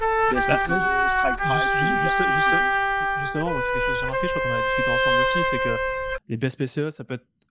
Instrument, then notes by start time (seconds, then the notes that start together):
oboe
0.00 A4
0.34 G4
0.68 F#4
1.38 G4
3.46 B4
4.12 C5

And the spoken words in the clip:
BSPCE, bah, strike price, justement, moi c'est quelque chose que j'ai remarqué, je crois qu'on avait discuté ensemble aussi, c'est que les BSPCE ça peut être